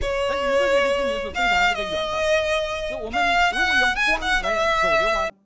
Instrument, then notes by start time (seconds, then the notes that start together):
violin
0.01 C#5
1.34 F5
1.74 D#5
3.12 F5
3.53 F#5
3.95 G#5
4.21 F#5
4.42 E5